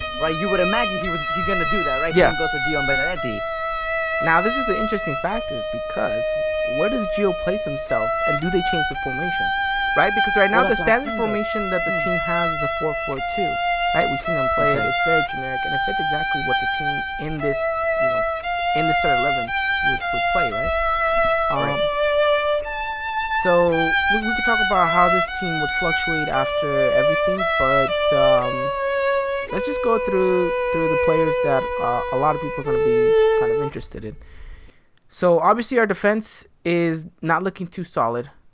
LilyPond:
\new Staff \with { instrumentName = "violin" } { \time 4/4 \tempo 4 = 57 dis''4 e''4 fis''4 e''4~ | e''4 dis''2~ dis''8 e''8 | fis''8 g''2 e''4.~ | e''8 f''4 e''8 f''8 g''4.~ |
g''8 e''4 f''4 g''8 f''8 e''8~ | e''8 d''4 a''4 g''8 fis''8 e''8 | fis''4 d''4 e''8 d''8 cis''4 | b'2. a'4 | }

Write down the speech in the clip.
right? You would imagine he was he's gonna do that, right? Yeah. Same goes for Dion Benedetti. Now, this is the interesting factor because where does Gio place himself and do they change the formation? Right? Because right now, Well, the that's what I'm standard formation that the Hmm. team has is a 4 4 2. Right? We've seen them play it. It's very generic and it fits exactly what the team in this, you know, in the start 11 would, would play, right? Um, Right. So we, we could talk about how this team would fluctuate after everything, but um, let's just go through through the players that uh, a lot of people are going to be kind of interested in. So obviously our defense is not looking too solid,